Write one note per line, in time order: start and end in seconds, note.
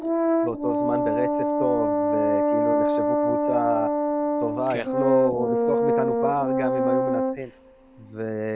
0.00 0.51 E4
0.52 4.84 D4
4.84 5.33 C4
5.33 6.34 A#3
6.36 7.38 C4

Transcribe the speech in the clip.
באותו זמן ברצף טוב, וכאילו נחשבו קבוצה טובה, כן. יכלו לפתוח מאיתנו פער גם אם היו מנצחים,